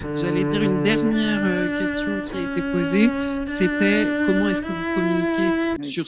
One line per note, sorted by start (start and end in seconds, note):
0.02 1.12 D3
1.12 2.27 D4
2.32 3.47 C#4
3.47 4.62 D4
4.63 5.76 E4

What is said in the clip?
J'allais dire une dernière euh, question qui a été posée, c'était comment est-ce que vous communiquez sur